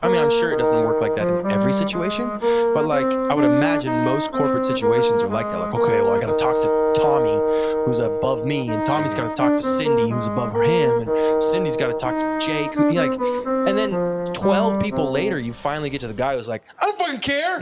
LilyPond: \new Staff \with { instrumentName = "bassoon" } { \time 4/4 \tempo 4 = 125 ais4 dis4. f8 g4 | gis4 ais4 c'4 d'4 | dis'4 c'4 ais4 gis4 | ais4 dis2.~ |
dis2 dis'4. d'8 | c'8 ais8 gis4 ais4 dis4~ | dis4 dis'4. d'8 c'8 b8 | c'4 f4 g4 c4 | }